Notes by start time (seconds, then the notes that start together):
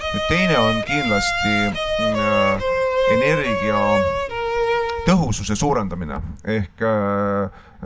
0.00 D#5
0.86 F5
1.74 D#5
2.14 C#5
2.59 C5
3.43 C#5
4.29 A#4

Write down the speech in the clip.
nüüd teine on kindlasti energia tõhususe suurendamine ehk